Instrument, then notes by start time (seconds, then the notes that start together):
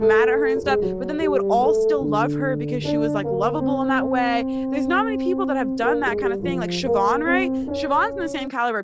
tuba
0.00 A3
0.65 G#3
0.81 F#3
1.19 G3
1.61 A3
2.00 D3
2.84 D4
3.23 A#3
3.58 C4
5.82 A#3
6.05 G#3
6.20 G3
6.42 F3
6.85 A#3
7.25 C4
7.67 C#4